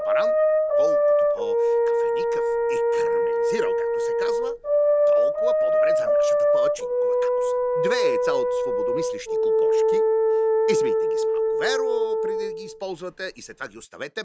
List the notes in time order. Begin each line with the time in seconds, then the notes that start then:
0.00 D#5
0.69 D5
1.38 A#4
4.64 D5
5.35 D#5
6.06 D5
6.79 B4
9.26 A4